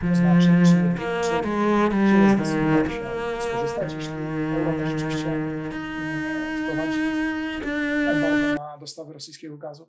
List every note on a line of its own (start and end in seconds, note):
0.01 0.97 F3
0.97 1.43 A#3
1.43 1.91 G#3
1.91 2.37 G3
2.37 2.85 D#3
2.87 3.81 A#3
3.81 5.71 D#3
5.71 7.61 D#4
7.63 8.57 D4